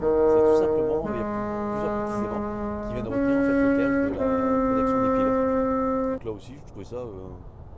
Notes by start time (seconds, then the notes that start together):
0.00 D#3
1.03 G#3
3.08 C#4
4.17 C4